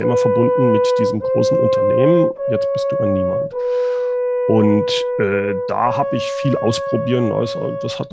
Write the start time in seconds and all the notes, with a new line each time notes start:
0.00 B4
1.20 C5
2.35 C#5
3.51 B4
5.82 C#5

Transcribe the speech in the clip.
ja immer verbunden mit diesem großen Unternehmen. Jetzt bist du ein Niemand. Und äh, da habe ich viel ausprobieren. Also das hat